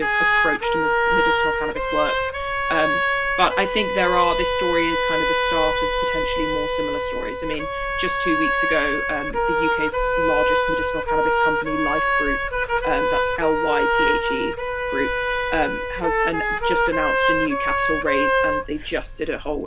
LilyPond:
\new Staff \with { instrumentName = "oboe" } { \time 4/4 \tempo 4 = 103 gis'4 ais'2 c''4 | cis''2 b'2~ | b'1~ | b'4 cis''2. |
ais'4 b'2 ais'4 | cis''4. b'16 ais'16 b'4 ais'4~ | ais'4 b'2~ b'8 a'8 | gis'8 ais'8 c''4 cis''4 c''4 | }